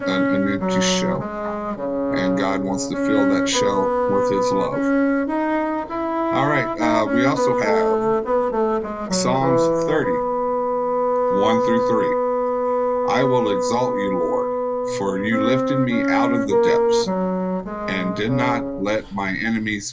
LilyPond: \new Staff \with { instrumentName = "bassoon" } { \time 4/4 \tempo 4 = 102 cis'4 fis4 gis4 cis4~ | cis4 cis'4 b2 | cis'4 dis'4 e'4. dis'8 | cis'8 b8 a4 b8 a8 gis8 fis8 |
e4 b2.~ | b1~ | b2 c'4 cis'4 | ais4 fis4 gis4 cis4 | }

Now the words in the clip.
an, an empty shell. And God wants to fill that shell with His love. All right, uh, we also have Psalms 30, 1 through 3. I will exalt you, Lord, for you lifted me out of the depths and did not let my enemies